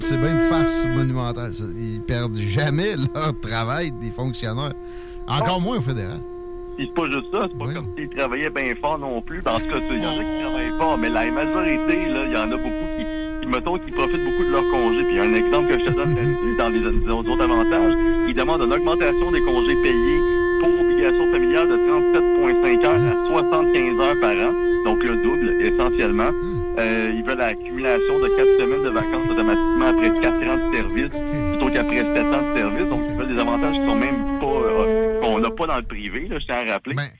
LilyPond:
\new Staff \with { instrumentName = "viola" } { \time 4/4 \tempo 4 = 54 e'4 f'2.~ | f'1~ | f'8 dis'2.~ dis'8~ | dis'8 f'2. e'8~ |
e'8 f'2.~ f'8~ | f'1~ | f'4 g'4 e'2 | d'2 cis'4 a4 | }